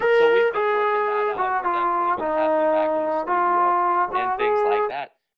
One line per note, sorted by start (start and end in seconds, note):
0.00 0.52 A#4
0.54 1.35 G#4
1.37 1.64 F#4
1.64 2.18 F4
2.19 3.27 D#4
3.27 4.08 F4
4.12 4.38 F#4
4.38 4.90 G#4